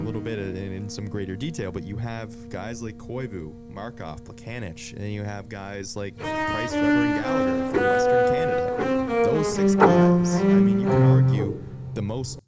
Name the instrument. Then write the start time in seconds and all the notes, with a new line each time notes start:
double bass
0.00 A#3
6.23 D#4
6.71 D4
7.22 C4
7.76 B3
8.82 C4
9.08 A#3
9.34 G#3
9.55 G3
9.85 F3
10.37 G3
10.88 C3